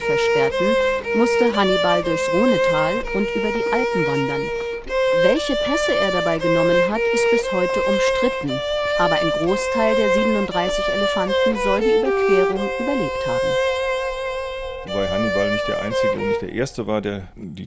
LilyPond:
\new Staff \with { instrumentName = "violin" } { \time 4/4 \tempo 4 = 117 ais'4 c''4 ais'4 d''4 | c''2 ais'2~ | ais'4. c''4 d''4.~ | d''8 c''4 ais'4 c''4.~ |
c''8 d''2 c''4.~ | c''8 d''4. c''8 b'8 a'8 g'8~ | g'8 c''2.~ c''8~ | c''4 d''2 c''8 ais'8 | }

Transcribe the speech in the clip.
versperrten, musste Hannibal durchs Rhonetal und über die Alpen wandern. Welche Pässe er dabei genommen hat, ist bis heute umstritten, aber ein Großteil der 37 Elefanten soll die Überquerung überlebt haben. Wobei Hannibal nicht der einzige und nicht der erste war, der die